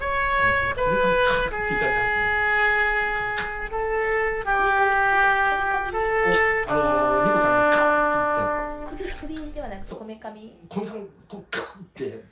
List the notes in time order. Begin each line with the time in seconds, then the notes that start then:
0.00 C#5
0.76 B4
1.51 G#4
3.71 A4
4.44 G4
5.92 A4
6.67 D4